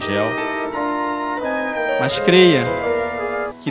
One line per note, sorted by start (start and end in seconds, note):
0.00 0.68 D#4
0.00 0.70 G4
0.00 1.41 A#4
0.00 0.69 D#5
0.71 1.41 D4
0.71 1.40 F4
0.71 1.42 A#5
1.40 1.75 C4
1.40 2.11 D#4
1.40 2.81 D#5
1.40 1.74 G#5
1.74 2.10 A#3
1.74 2.09 G5
2.10 2.80 G#3
2.10 2.83 C5
2.10 3.51 F5
2.80 3.50 A#3
2.80 3.18 A#4
2.80 3.52 D5
3.18 3.52 G#4